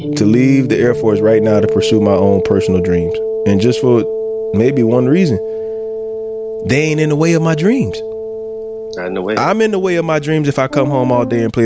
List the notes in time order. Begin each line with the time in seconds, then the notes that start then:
0.00 D3
0.84 A3
10.70 D4
11.11 C4